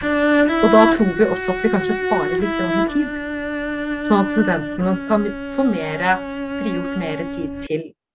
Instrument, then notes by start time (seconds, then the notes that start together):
cello
0.01 D4
0.48 E4
0.96 F#4
2.41 E4
2.87 D4
4.80 C#4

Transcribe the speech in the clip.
Og da tror vi også at vi kanskje sparer litt tid. Sånn at studentene kan få mer, frigjort mer tid til